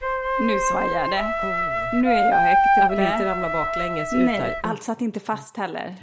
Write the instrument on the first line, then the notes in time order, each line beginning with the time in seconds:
flute
0.01 C5
1.16 E5
2.04 F5
2.31 G5
2.88 E5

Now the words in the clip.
nu svajar det. Oh. Nu är jag högt uppe. Jag vill inte ramla baklänges ut Nej, där. allt satt inte fast heller.